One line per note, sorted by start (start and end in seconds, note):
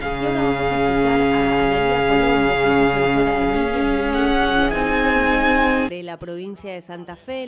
0.00 3.53 C#3
0.00 4.71 C#4
0.00 5.89 G#4
0.00 4.12 F5
3.54 4.72 C#4
4.13 4.70 F#5
4.70 5.89 C4
4.70 5.89 D#4
4.70 5.88 G#5